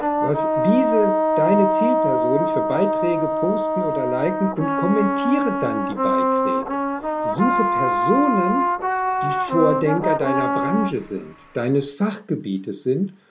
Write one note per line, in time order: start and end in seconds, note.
0.00 0.32 D4
0.32 4.56 D#4
4.56 5.95 C#4
5.95 6.65 C4
6.66 7.02 C#4
7.02 7.37 D#4
7.38 8.79 F4
8.81 9.48 F#4
9.48 9.83 C4
9.83 10.01 C#4
10.02 10.20 D#4
10.23 10.93 C#4